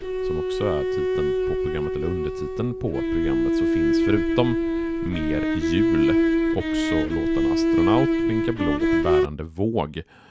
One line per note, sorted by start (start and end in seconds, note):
0.02 2.92 F#4
2.92 5.12 E4
5.12 5.60 D#4
5.60 6.58 E4
6.59 7.07 D#4
7.09 8.56 E4
8.58 8.79 D4
8.79 9.04 E4
9.04 9.25 F#4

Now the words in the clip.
som också är titeln på programmet eller undertiteln på programmet så finns förutom Mer jul också låtarna Astronaut, Blinka blå och Bärande våg